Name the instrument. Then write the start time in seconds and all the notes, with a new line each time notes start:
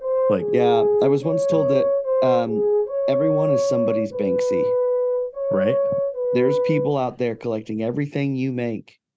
horn
0.00 C5
0.38 G#4
1.22 C#5
2.04 C5
2.46 G#4
2.86 C#5
4.11 B4
5.33 C#5
6.14 B4